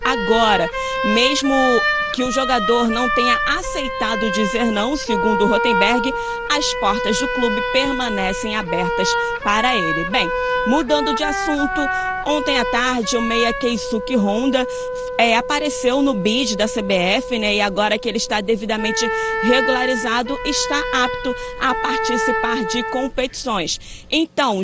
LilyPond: \new Staff \with { instrumentName = "oboe" } { \time 4/4 \tempo 4 = 83 ais'4 c''4 d''4 dis''4 | d''4 c''2 ais'4~ | ais'4 b'2. | ais'4 cis''4 b'4 a'8 g'8 |
fis'4 b'4 cis''4 b'4~ | b'1~ | b'2 a'2 | b'2 a'2 | }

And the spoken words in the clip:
agora. Mesmo que o jogador não tenha aceitado dizer não, segundo Rotenberg, as portas do clube permanecem abertas para ele. Bem, mudando de assunto, ontem à tarde o meia Keisuke Honda é, apareceu no bid da CBF, né? E agora que ele está devidamente regularizado, está apto a participar de competições. Então,